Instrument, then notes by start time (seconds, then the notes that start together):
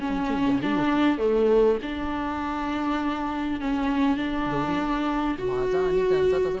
viola
0.00 C#4
0.62 D4
1.18 A3
1.82 D4
3.60 C#4
4.17 D4
5.38 F#4